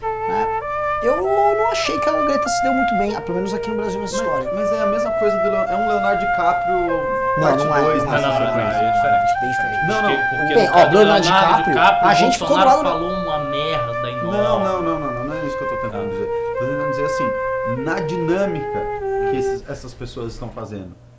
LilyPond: \new Staff \with { instrumentName = "flute" } { \time 4/4 \tempo 4 = 98 a'4 d''4 e''4 d''4 | f''4 ais'4.~ ais'16 c''8 d''8.~ | d''16 e''4 f''2 c''8.~ | c''16 d''4 e''4 f''4 g''8.~ |
g''2~ g''16 a''8 g''8 f''8.~ | f''16 d''2.~ d''8.~ | d''4 c''4 ais'4 c''4~ | c''4 ais'4 gis'4 g'4 | }